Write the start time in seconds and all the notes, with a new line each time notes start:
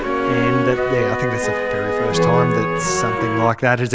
0.00 A#3 C#4 F#4 C#5
0.72 B3 D#5
1.42 G#3 G#4
2.10 E3 C#5
2.81 F#3 A#3 F#4
3.17 E4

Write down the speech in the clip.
and that yeah, I think that's the very first time that something like that has